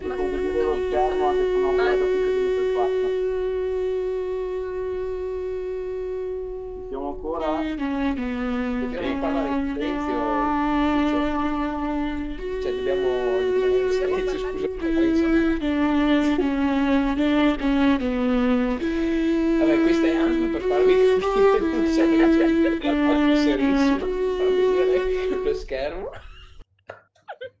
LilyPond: \new Staff \with { instrumentName = "viola" } { \time 4/4 \tempo 4 = 75 fis'1~ | fis'1~ | fis'4~ fis'16 dis'8 cis'8 b4 cis'8.~ | cis'16 d'2.~ d'16 fis'8~ |
fis'2~ fis'8 e'4 d'8~ | d'8 cis'4 d'8 cis'8 b4 e'8~ | e'4.~ e'16 fis'8. g'8 e'4~ | e'8 d'4 cis'8 fis'2 | }